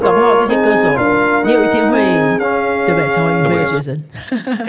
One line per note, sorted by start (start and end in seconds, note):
0.00 0.47 A#3
0.00 0.49 F4
0.00 0.48 A#4
0.00 0.49 C#5
0.47 0.95 C4
0.47 0.94 D#4
0.47 0.95 G#4
0.47 0.97 G#5
0.94 1.44 D4
0.94 1.42 F4
0.94 1.91 A#4
0.94 1.43 F5
1.43 2.39 D#4
1.43 1.91 D#4
1.43 1.91 F#5
1.91 2.38 C4
1.91 3.81 G#4
1.91 2.39 G#5
2.38 3.81 C#4
2.38 3.81 F5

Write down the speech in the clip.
搞不好这些歌手也有一天会，对不对？成为云飞的学生。